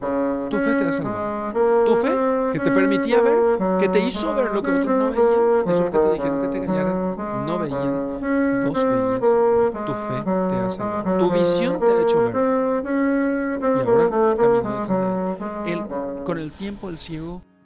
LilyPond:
\new Staff \with { instrumentName = "bassoon" } { \time 4/4 \tempo 4 = 117 cis4 cis'4 gis4 ais4 | c'4 cis'4 ais4 fis4 | gis4 cis'8 c'8 ais4 f8 dis8 | cis4 fis4 gis4 cis4 |
cis'4 c'4 ais4 gis4 | fis4 gis8 fis8 f4 ais4 | c'4 cis'4. c'8 ais8 a8 | ais8 gis8 fis4 gis4 cis4 | }